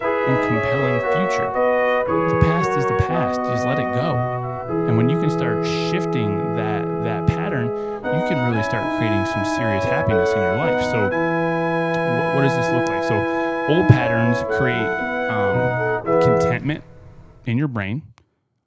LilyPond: <<
  \new Staff \with { instrumentName = "trumpet" } { \time 4/4 \tempo 4 = 116 e''2. dis''4 | cis''2 dis''2~ | dis''8 e''2.~ e''8~ | e''2.~ e''8 fis''8~ |
fis''8 gis''2. fis''8~ | fis''4. gis''2~ gis''8~ | gis''1 | fis''2. e''4 | }
  \new Staff \with { instrumentName = "horn" } { \time 4/4 b'4 cis''2 b'4~ | b'4 ais'4 b'2~ | b'1~ | b'1~ |
b'2~ b'8 cis''4.~ | cis''8 b'2.~ b'8~ | b'2. cis''4~ | cis''8 a'8 b'4. a'8 gis'4 | }
  \new Staff \with { instrumentName = "trombone" } { \time 4/4 gis'2 fis'2 | gis'4 fis'2.~ | fis'4 gis'2.~ | gis'2.~ gis'8 dis'8~ |
dis'8 e'2.~ e'8~ | e'8 dis'4 e'2~ e'8~ | e'1~ | e'2 dis'4 b4 | }
  \new Staff \with { instrumentName = "tuba" } { \time 4/4 e'8 dis'8 cis'8 b8 ais4 b4 | e4 fis4 b2 | b,4 e2.~ | e2~ e8 gis4 b8~ |
b8 cis'8 dis'8 e'8 dis'8 cis'8 b8 a8~ | a8 b4 e2~ e8~ | e8 e'2 dis'8 cis'8 b8 | a8 fis8 b4 b,4 e4 | }
>>